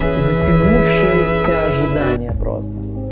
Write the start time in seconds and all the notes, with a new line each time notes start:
0.00 E3 G#4 B4 E5
1.73 E4
1.97 D4 F#4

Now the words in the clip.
затянувшееся ожидание просто.